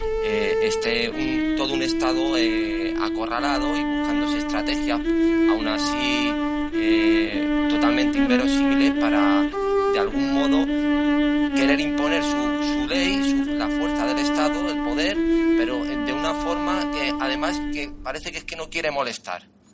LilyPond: \new Staff \with { instrumentName = "viola" } { \time 4/4 \tempo 4 = 107 a'2 dis'4 e'4~ | e'2 d'2~ | d'4 e'4 d'2 | e'4 d'4. cis'16 b16 cis'4 |
d'4 g'4 cis'4 d'4~ | d'8 cis'8 d'2 cis'4 | d'2. e'4 | d'1 | }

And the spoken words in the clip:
eh, esté un, todo un Estado acorralado y buscándose estrategias aún así eh, totalmente inverosímiles para, de algún modo, querer imponer su, su ley, su, la fuerza del Estado, el poder, pero de una forma que además que parece que es que no quiere molestar.